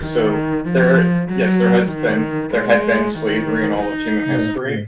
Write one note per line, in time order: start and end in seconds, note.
0.01 0.65 D#3
0.65 1.28 F3
1.29 1.86 F#3
1.86 2.49 D#3
2.51 3.14 G#3
3.14 3.78 D#3
3.80 4.58 D#4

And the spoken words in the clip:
So there, yes, there has been there had been slavery in all of human Yeah, history, yes.